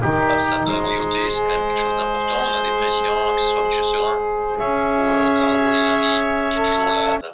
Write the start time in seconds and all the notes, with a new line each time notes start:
0.00 D#3 D#4 G4 D#5
0.65 G#3 C5
1.31 G#4
4.58 C#4 C#5 E5
6.54 A4